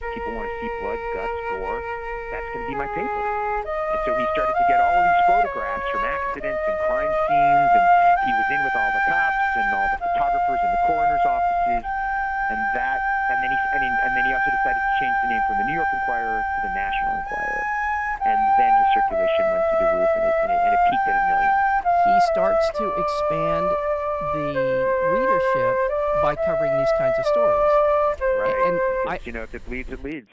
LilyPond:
\new Staff \with { instrumentName = "flute" } { \time 4/4 \tempo 4 = 66 ais'2. gis'4 | dis''4 f''4 cis''4 dis''4 | f''4 g''2 f''4~ | f''4 g''2.~ |
g''2. gis''4 | g''4 e''4. f''8 g''4 | f''8 e''8 d''2 c''4~ | c''8 d''8 e''4 d''4 c''4 | }